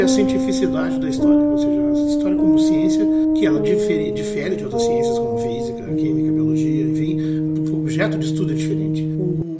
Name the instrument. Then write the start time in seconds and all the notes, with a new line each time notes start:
tuba
0.00 C4
1.19 D4
2.37 D#4
3.54 G#3
4.72 A#3
5.86 D#3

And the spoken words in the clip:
é a cientificidade da história. Ou seja, a história como ciência, que ela difere, difere de outras ciências como física, química, biologia, enfim, o objeto de estudo é diferente, o